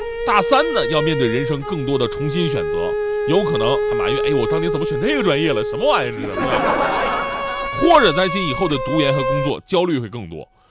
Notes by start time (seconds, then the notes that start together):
0.00 A#4
1.61 G#4
6.33 C#5
8.73 C5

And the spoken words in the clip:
大三呢，要面对人生更多的重新选择，有可能还埋怨：哎，我当年怎么选这个专业了？什么玩意儿？这是？或者担心以后的读研和工作，焦虑会更多。